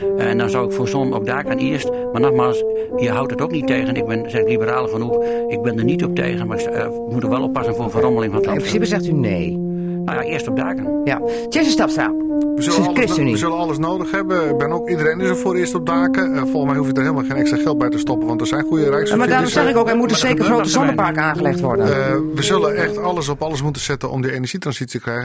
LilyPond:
\new Staff \with { instrumentName = "tuba" } { \time 4/4 \tempo 4 = 83 g2 c'8 b8 a4 | b4 c'8 ais8 a4 ais4 | f4 ais4 c'8 ais8 a8 g8 | f2 ais8 c'8 d'8 ais8 |
dis'4 d'4 dis'2 | ais4 b4 c'2 | d'4 dis'4 gis4 ais4 | dis4. f8 g8 dis8 gis4 | }